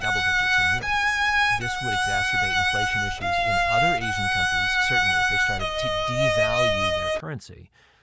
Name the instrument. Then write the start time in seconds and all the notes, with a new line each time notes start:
violin
0.00 F#5
0.82 G#5
1.60 F#5
3.21 F5
4.00 F#5
5.59 D#5